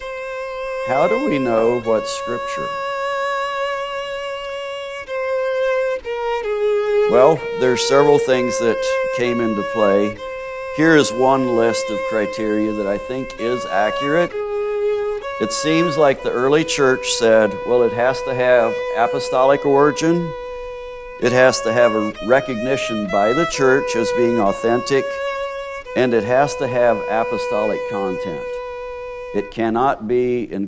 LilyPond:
\new Staff \with { instrumentName = "violin" } { \time 4/4 \tempo 4 = 65 c''2 cis''2~ | cis''4. c''4 ais'8 gis'4 | ais'4 c''4 cis''4 c''4~ | c''2~ c''8 cis''4 gis'8~ |
gis'8 cis''4 b'2~ b'8~ | b'2. cis''4 | dis''4 e''8 b'4 cis''4. | b'1 | }